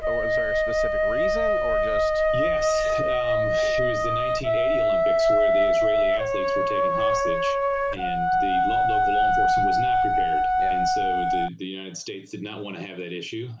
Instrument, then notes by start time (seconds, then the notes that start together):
flute
0.00 D#5
4.42 E5
6.18 C#5
7.95 F#5